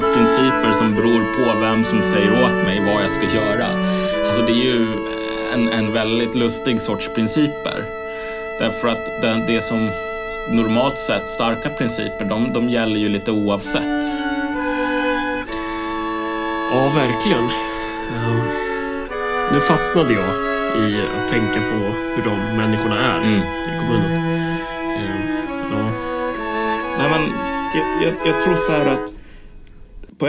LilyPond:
<<
  \new Staff \with { instrumentName = "violin" } { \time 4/4 \tempo 4 = 66 a'8 b'8 cis''4 d''4 e''4 | d''4 cis''2 e''4~ | e''1~ | e''2. fis''4 |
gis''4 a''2.~ | a''4 fis''4 e''4 fis''4 | gis''1~ | gis''4 a''8 gis''8 a''4 gis''8 fis''8 | }
  \new Staff \with { instrumentName = "oboe" } { \time 4/4 e'4 a'2.~ | a'8 b'8 a'2.~ | a'1~ | a'1 |
b'4 cis''2. | a'4 d''4 cis''4 b'4~ | b'1 | cis''2. b'4 | }
  \new Staff \with { instrumentName = "clarinet" } { \time 4/4 cis'8 d'8 e'4 fis'4 e'4 | fis'8 e'2~ e'8 cis'4~ | cis'1~ | cis'2. d'4~ |
d'4 e'2. | fis'4 gis'2 fis'4 | e'1~ | e'2~ e'8 fis'8 gis'4 | }
  \new Staff \with { instrumentName = "cello" } { \time 4/4 a2 fis4 cis4 | fis8 gis8 a2.~ | a1~ | a2. d'8 cis'8 |
b4 a2. | d'8 cis'8 b4 cis'4 dis'4 | e'2 e4 e'8 dis'8 | cis'8 b8 a8 b8 cis'8 dis'8 e'8 dis'8 | }
>>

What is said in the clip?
principer som beror på vem som säger åt mig vad jag ska göra. Alltså det är ju en, en väldigt lustig sorts principer. Därför att det, det som normalt sett starka principer, de, de gäller ju lite oavsett. Ja, verkligen. Um, nu fastnade jag i att tänka på hur de människorna är mm. i kommunen. Um, ja. Nej, men jag, jag, jag tror så här att på